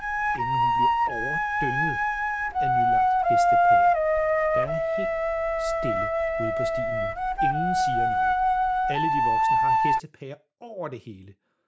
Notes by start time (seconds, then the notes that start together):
0.00 G#5
0.37 A#5
1.08 G#5
2.52 F#5
3.23 F5
3.94 D#5
4.66 E5
7.15 F#5
7.37 G5
7.52 F#5
8.92 A5